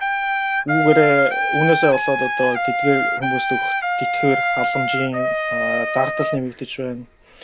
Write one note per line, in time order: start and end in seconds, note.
0.00 0.64 G5
0.68 1.30 F5
1.30 1.92 G5
1.92 2.55 G#5
2.55 3.19 F5
3.21 3.82 G5
3.82 5.09 F5
5.12 6.40 D#5